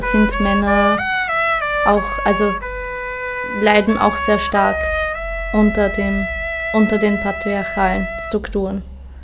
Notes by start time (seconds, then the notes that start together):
0.01 B4
0.31 C#5
0.66 D5
0.98 F#5
1.28 E5
1.60 D5
1.95 C#5
2.61 B4
3.87 C#5
4.53 D#5
5.14 E5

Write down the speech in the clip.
sind Männer auch, also leiden auch sehr stark unter, dem, unter den patriarchalen Strukturen.